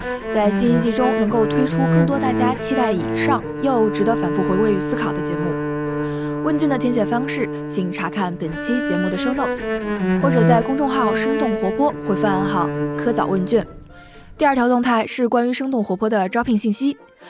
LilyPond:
\new Staff \with { instrumentName = "cello" } { \time 4/4 \tempo 4 = 141 b8 a8 g8 e8 a4 d4 | e4 a,4 a4 a,4 | d1~ | d1~ |
d1 | d'4. cis'8 b8 a8 gis8 fis8 | e4 a2. | d1 | }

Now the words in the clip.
在新一季中能够推出更多大家期待以上又值得反复回味与思考的节目。问卷的填写方式，请查看本期节目的 show notes，或者在公众号“生动活泼”回复暗号“科早问卷”。第二条动态是关于生动活泼的招聘信息，